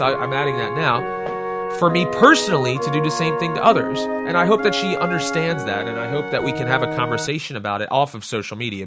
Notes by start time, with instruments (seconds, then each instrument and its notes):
0.00 tuba C#3, trombone F4, horn G#4, trumpet C#5
0.94 tuba F#3, trombone F#4, horn A#4
1.84 tuba B3, trombone F4, horn G#4, trumpet D#5
2.29 trombone D#4
2.74 tuba A#3, trombone F4, horn A#4, trumpet C#5
3.65 tuba C4, trombone D#4, horn G#4, trumpet D#5
4.53 trombone C#4, tuba C#4, trumpet F5
5.47 tuba F#3, horn A#4, trumpet F#5
6.39 tuba D#3, trombone D#4